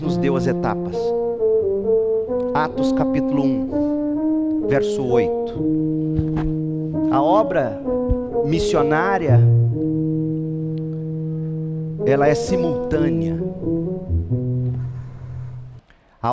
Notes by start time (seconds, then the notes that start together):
0.03 F3
0.92 A#3
1.38 A3
1.61 G3
1.83 A3
2.27 B3
2.75 C4
3.71 D4
4.15 D#4
4.61 G#3
5.09 A#3
5.55 D#3
6.93 D#4
7.38 C#4
7.84 B3
8.31 A#3
8.52 G#3
8.76 A#3
9.27 A#2
9.71 D#3
11.98 G#3
12.23 A#3
12.47 B3
12.94 E3
13.38 F#3
13.62 E3
13.84 F#3
14.07 E2
14.29 B2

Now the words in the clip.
nos deu as etapas. Atos capítulo 1, verso 8. A obra missionária ela é simultânea. A